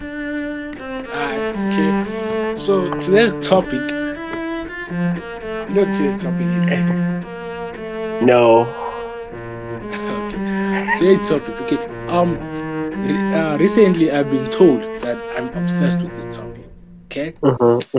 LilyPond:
\new Staff \with { instrumentName = "cello" } { \time 4/4 \tempo 4 = 116 d'4. c'8 ais8 a8 g4 | a4 d2 d'4 | e'4 f'8 f8 ais8 a8 g4 | f2 ais4 a4 |
ais2 ais,4 gis4 | g4 gis4 ais4 ais,4 | dis4 g4 gis4 a4~ | a4 ais4 f4 ais,4 | }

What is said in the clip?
Alright, okay. So today's topic, you know what today's topic is, right? No. okay. Today's topic, okay. Um uh, recently I've been told that I'm obsessed with this topic. Okay. Mm-hmm,